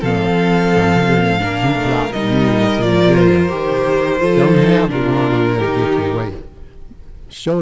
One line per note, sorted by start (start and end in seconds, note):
0.00 1.40 F3
0.00 1.38 C4
0.00 1.40 A4
0.00 2.12 F5
1.38 1.74 A#3
1.38 2.08 D4
1.38 4.21 A#4
1.74 2.09 A3
2.12 2.82 G3
2.12 2.80 D#4
2.12 2.81 D#5
2.80 3.51 F3
2.80 3.48 F4
2.80 3.15 D5
3.15 4.89 C5
3.48 4.20 D#3
3.48 4.18 G4
4.19 4.89 F3
4.19 4.52 F4
4.19 4.91 A4
4.52 4.87 D#4
4.87 5.59 A#2
4.87 5.57 D4
4.87 5.58 F4
4.87 6.29 A#4
5.58 6.32 D#3
5.58 6.30 D#4
5.58 6.28 G4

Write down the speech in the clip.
to a, a hundred and zooblop years in jail. Mm-hmm. Don't have the one on there that gets away. Show